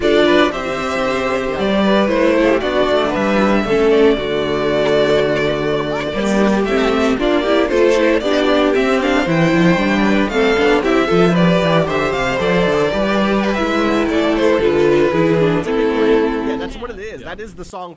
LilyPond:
<<
  \new Staff \with { instrumentName = "violin" } { \time 4/4 \tempo 4 = 115 d''4 e''2 d''4 | c''4 d''4 e''4. d''8~ | d''1~ | d''8. e''4 d''4 c''4 d''16~ |
d''8. e''8 f''8 g''2 f''16~ | f''8. e''4 d''4 e''8 f''8 d''16~ | d''2 e''4 d''8 c''8 | b'2 a'2 | }
  \new Staff \with { instrumentName = "violin" } { \time 4/4 a'8 b'8 c''2~ c''8 b'8~ | b'8 a'16 g'16 fis'4 b'4 a'4 | fis'2.~ fis'8. g'16~ | g'4.~ g'16 f'8 g'8 a'4 g'16~ |
g'4.~ g'16 c''4. b'8 a'16~ | a'8. g'8 a'8 b'4 c''4~ c''16~ | c''8. b'2~ b'16 a'4~ | a'4 gis'4 e'2 | }
  \new Staff \with { instrumentName = "viola" } { \time 4/4 f'4 g'2. | e'4 d'2 cis'4 | a2.~ a8. ais16~ | ais8. c'4 d'8 e'8 f'8 e'8 d'16~ |
d'8. c'8 d'8 e'4 d'4 c'16~ | c'16 d'8 e'8 f'8 g'2 a'16~ | a'8. g'4~ g'16 e'2 | f'4 e'8 d'8 c'2 | }
  \new Staff \with { instrumentName = "cello" } { \time 4/4 d'4 c'2 g4 | a4 b8 a8 g4 a4 | d2.~ d8. g16~ | g8. a4 ais4 a4 b16~ |
b8. c'4 e8 f8 g4 a16~ | a16 b8 c'8 f4 e8 d8 c8 f16~ | f16 d8 g4~ g16 gis4 a4 | d4 e4 a2 | }
>>